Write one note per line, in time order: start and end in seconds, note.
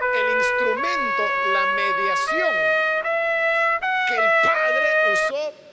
0.00 0.76 B4
0.76 2.26 C#5
2.26 3.02 D#5
3.03 3.79 E5
3.81 4.17 F#5
4.17 4.54 E5
4.54 5.30 D#5